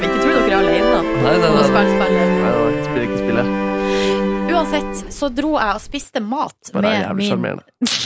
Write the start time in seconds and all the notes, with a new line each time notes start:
0.00 C4 E4 G4 E5
0.52 B3 D5
1.00 A3 A4 C5
1.52 G3
2.01 F#3 D4
2.51 D3
3.01 G3 G4 B4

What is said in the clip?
Ikke tro dere er alene Nei, nei, nei, spille spillet. Nei, nei, nei, spiller ikke spillet. Uansett så dro jeg og spiste mat Bare er med min,